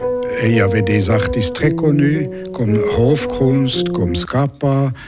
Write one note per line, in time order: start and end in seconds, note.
0.00 0.51 B3
0.51 1.04 A#3
1.08 1.59 B3
1.59 2.12 E3
2.12 2.65 F#3
2.66 2.92 G#3
2.92 3.18 A#3
3.19 3.72 B3
3.73 4.25 F3